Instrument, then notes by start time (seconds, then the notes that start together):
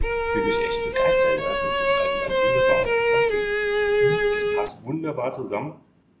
violin
0.01 A#4
0.92 C5
1.38 C#5
2.28 C5
2.84 A#4
3.29 G#4